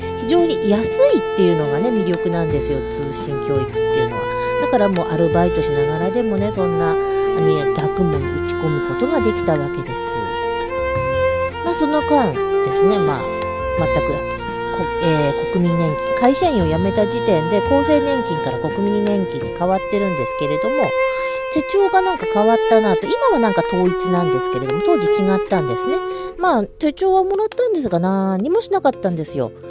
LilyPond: \new Staff \with { instrumentName = "violin" } { \time 4/4 \tempo 4 = 73 a'1 | gis'8 a'8 b'4 a'2 | g'2 f'2 | ais'4 c''4 ais'4 g'4 |
c''4. ais'4. c''4 | ais'1 | c''2~ c''8 ais'8 a'4 | ais'4 fis'4 gis'4 fis'4 | }